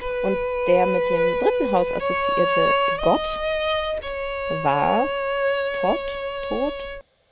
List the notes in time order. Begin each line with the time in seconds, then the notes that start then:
0.00 B4
2.00 C#5
2.98 D#5
4.01 C#5